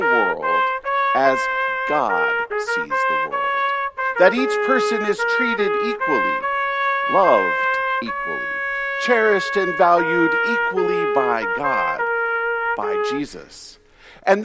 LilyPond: \new Staff \with { instrumentName = "trumpet" } { \time 4/4 \tempo 4 = 145 ais'4 c''4 cis''4 c''4~ | c''4 ais'4 gis'8 ais'8 c''4 | cis''4. c''8 ais'8 gis'4.~ | gis'8 ais'4 gis'4 c''4 cis''8~ |
cis''4. c''2 cis''8~ | cis''1 | ais'2 gis'4. ais'8 | c''4 ais'2 gis'4 | }